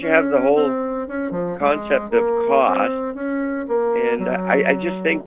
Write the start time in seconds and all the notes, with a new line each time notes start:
0.00 C#4
0.55 C4
1.07 C#4
1.31 F3
1.60 G#3
2.10 A#3
2.65 C4
3.14 C#4
3.67 A#3
4.18 F#3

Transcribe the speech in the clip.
you have the whole concept of cost. And I, I just think